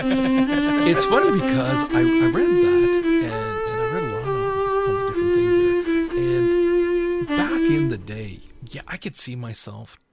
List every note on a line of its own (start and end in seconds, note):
0.00 0.46 C4
0.46 0.93 D4
0.93 1.38 G4
1.38 1.62 C4
1.66 1.89 D4
1.90 2.33 E4
2.33 3.03 F4
3.03 3.26 E4
3.30 4.24 A4
4.24 5.14 G4
5.14 5.84 F4
5.85 6.08 E4
6.11 7.28 F4
7.28 7.48 D4
7.48 7.95 E4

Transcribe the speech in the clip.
it's funny because I I read that and and I read a lot on on the different things there, and back in the day, yeah, I could see myself